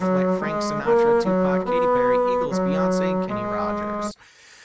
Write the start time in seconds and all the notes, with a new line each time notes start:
0.00 F#3
0.40 G#3
0.85 A#3
1.24 F#3
1.64 B3
2.50 F#3
3.28 G#3